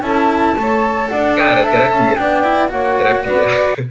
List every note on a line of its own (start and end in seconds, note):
0.00 0.54 C#4
0.00 0.56 E4
0.00 0.57 A4
0.00 1.08 A5
0.56 1.10 A3
0.56 2.17 A4
0.56 1.10 C#5
1.08 1.91 D4
1.08 1.63 D5
1.08 1.35 F#5
1.38 1.62 G5
1.62 2.16 E5
1.62 2.15 A5
1.91 2.18 C#4
2.15 2.72 B3
2.15 2.43 D4
2.15 2.70 D5
2.15 2.68 G5
2.43 2.68 E4
2.68 3.24 A#3
2.68 3.75 F#4
2.68 3.23 C#5
2.68 3.24 F#5
3.24 3.75 B3
3.24 3.75 B4
3.24 3.75 D5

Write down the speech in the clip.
Cara, terapia. Terapia.